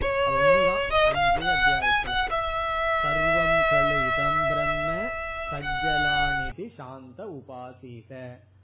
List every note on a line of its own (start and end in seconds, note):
0.01 0.90 C#5
0.90 1.13 D#5
1.14 1.37 F5
1.41 1.81 F#5
1.81 2.04 G#5
2.06 2.29 F#5
2.29 5.60 E5
5.60 6.52 F#5